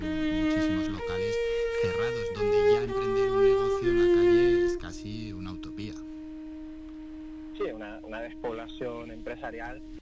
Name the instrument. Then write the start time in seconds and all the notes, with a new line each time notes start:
viola
0.01 D#4
0.98 A#4
2.36 G#4
2.88 G4
3.82 F4
4.77 D#4